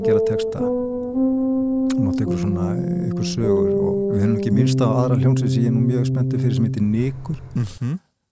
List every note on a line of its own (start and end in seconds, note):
0.00 0.57 A3
0.58 1.13 B3
1.13 2.24 C4
2.24 3.38 F3
3.42 4.51 G3
4.51 6.78 C3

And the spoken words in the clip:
að gera texta nota ykkur svona ykkur sögur og við hefum ekki minnst á aðra hljómsveit sem ég er nú mjög spenntið fyrir sem heitir Nikur. Mhm.